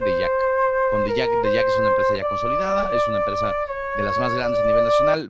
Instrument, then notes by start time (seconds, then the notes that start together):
flute
0.00 C5
1.07 A#4
1.43 C5
2.20 D5
3.67 C#5
4.42 D5